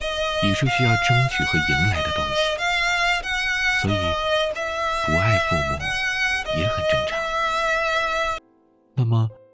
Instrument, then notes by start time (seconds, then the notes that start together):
violin
0.00 D#5
0.65 F5
1.30 F#5
1.94 D#5
2.57 F5
3.22 F#5
3.87 D#5
4.55 E5
5.79 F#5
6.45 D#5
7.09 E5